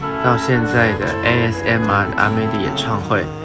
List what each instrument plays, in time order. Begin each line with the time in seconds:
0.00 bassoon A3, clarinet C#4, oboe E4, flute A4
0.51 bassoon D3, clarinet D4, oboe F#4
0.76 oboe G#4, flute B4
0.98 bassoon A2, clarinet E4, oboe A4, flute C5
1.50 bassoon E2, oboe G#4, flute B4
1.77 clarinet D4
1.99 bassoon A2, clarinet C4, oboe E4, flute A4